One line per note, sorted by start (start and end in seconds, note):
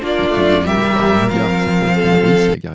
0.00 0.29 A#3
0.00 0.64 D4
0.00 0.66 F4
0.00 0.66 D5
0.29 0.61 A3
0.65 1.29 G3
0.65 1.28 G4
0.65 1.95 A#4
0.65 1.28 E5
1.28 2.54 F3
1.28 2.54 C4
1.28 2.54 F5
1.95 2.54 A4